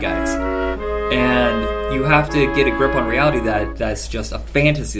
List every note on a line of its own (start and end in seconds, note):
0.00 0.75 C#4
0.00 0.38 E4
0.00 0.38 G#4
0.00 0.77 E5
0.38 0.78 F#4
0.38 0.75 A#4
0.75 2.25 G#3
0.75 2.26 G#4
0.75 2.26 C5
0.75 2.27 D#5
2.26 3.77 C#3
2.26 3.76 E4
2.26 3.76 G#4
2.26 3.77 C#5